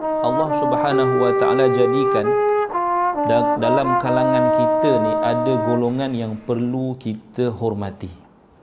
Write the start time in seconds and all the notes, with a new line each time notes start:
0.00 D#4
0.45 D4
0.90 G4
2.23 G#4
2.72 F4
3.14 D4
3.59 D#4
3.83 F4
4.04 D#4